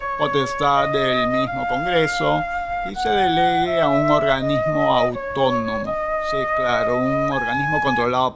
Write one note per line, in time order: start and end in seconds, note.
0.00 0.71 C#5
0.74 1.46 D#5
1.46 2.93 F5
2.93 3.65 F#5
3.65 4.38 E5
4.39 5.12 D#5
5.13 5.84 C#5
5.84 7.31 D#5
7.31 8.04 G#5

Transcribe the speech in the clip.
potestad del mismo Congreso y se delegue a un organismo autónomo. Sí, claro, un organismo controlado